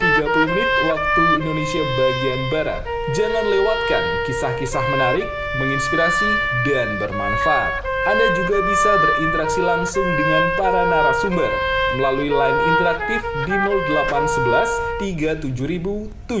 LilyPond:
\new Staff \with { instrumentName = "oboe" } { \time 4/4 \tempo 4 = 127 a'8 ais'8 c''4 d''4 c''4~ | c''2 ais'2~ | ais'2 c''4 d''4~ | d''2. cis''4~ |
cis''8 c''4. d''2 | ais'4 c''4. ais'4. | c''2 ais'4. gis'8 | ais'8 g'8 c''4 ais'2 | }